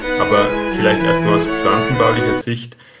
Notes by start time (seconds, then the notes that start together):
0.00 B3 D#4 B4 F#5
0.27 A3
0.47 G#3 E4 G#5
0.71 F#3 A4
0.98 E3 B4
1.23 G#4
1.45 A3 C#5 F#5
1.92 B3 D#4 B4
2.16 F#4